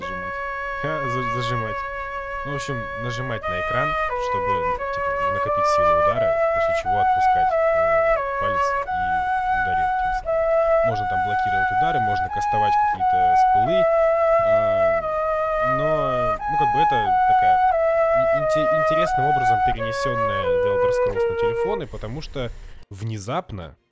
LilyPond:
\new Staff \with { instrumentName = "flute" } { \time 4/4 \tempo 4 = 88 cis''1~ | cis''4 dis''4 b'4 cis''4 | d''4 e''4 fis''4 e''4 | cis''4 fis''2 e''4 |
fis''2 gis''4 fis''4 | e''2 dis''2 | gis''4 fis''4 e''4 dis''4 | fis''4 cis''4 b'4 ais'4 | }